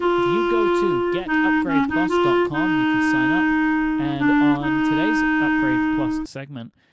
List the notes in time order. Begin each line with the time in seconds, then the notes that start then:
0.00 F4
1.25 D#4
1.65 C#4
1.88 D#4
2.08 F4
2.50 D#4
4.16 D4
4.59 D#4